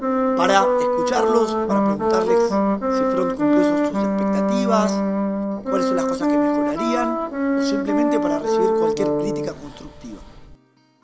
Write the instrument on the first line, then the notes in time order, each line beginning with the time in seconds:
bassoon
0.00 C4
0.57 B3
1.13 A3
1.67 G3
1.98 A3
2.25 A#3
2.49 G3
2.80 C4
3.37 D4
3.92 G3
5.64 C4
6.19 D4
6.74 E4
7.30 C#4
7.85 D4
8.41 A3
8.94 D3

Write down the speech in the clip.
para escucharlos, para preguntarles si Front cumplió sus expectativas, cuáles son las cosas que mejorarían o simplemente para recibir cualquier crítica constructiva.